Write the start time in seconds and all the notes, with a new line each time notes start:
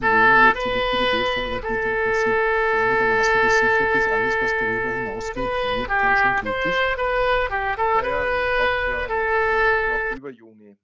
0.01 A4
0.55 B4
1.62 A4
5.35 B4
5.88 G4
6.45 C5
6.97 B4
7.50 G4
7.77 A4
8.02 B4
9.09 A4